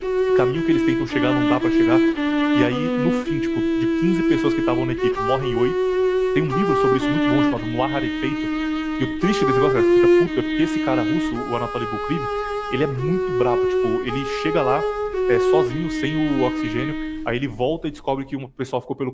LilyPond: \new Staff \with { instrumentName = "viola" } { \time 4/4 \tempo 4 = 111 fis'4 e'4 d'4 e'4 | d'4 b4 e'2~ | e'4~ e'16 fis'16 g'8 fis'2 | g'4 d'4 dis'2~ |
dis'4 g'4 f'4 dis'4~ | dis'4 gis'2. | fis'2 gis'2 | fis'4 dis'2. | }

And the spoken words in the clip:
caminho que eles tentam chegar não dá para chegar. E aí, no fim, tipo, de 15 pessoas que estavam na equipe, morrem oito. Tem um livro sobre isso muito bom chamado Noir Rarefeito. E o triste desse negócio, cara, você fica puto, é porque esse cara russo, o Anatoly Bukriv, ele é muito brabo. Tipo, ele chega lá é, sozinho, sem o oxigênio, aí ele volta e descobre que o pessoal ficou pelo